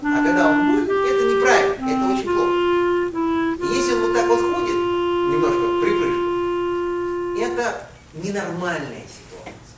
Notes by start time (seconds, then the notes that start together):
0.00 D4
0.86 G4
1.77 C4
2.23 F4
3.11 E4
3.58 F4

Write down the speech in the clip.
А когда он болен, это неправильно, это очень плохо. И если он вот так вот ходит, немножко в припрыжку, это ненормальная ситуация.